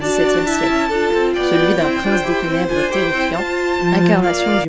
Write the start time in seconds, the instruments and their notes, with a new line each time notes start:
0.00 cello D4, viola F#4, violin D5 A5
0.45 viola E4, violin E5
0.68 cello C#4
0.88 cello D4, viola F4, violin A4
1.14 cello C4
1.33 cello B3, violin D5 G5
1.78 cello C4, viola E4, violin C5
2.03 cello D4, viola F4
2.22 cello E4, viola G4
2.44 cello C4, viola E4
2.68 cello D4, viola F4, violin G#5
2.90 cello E4, viola G4, violin G5
3.12 cello C4, viola E4
3.32 viola F4, cello F4, violin A5
3.81 cello F3
4.22 cello A#3, violin D5 F5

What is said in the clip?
XVIIe siècles, celui d'un prince des ténèbres terrifiant, incarnation du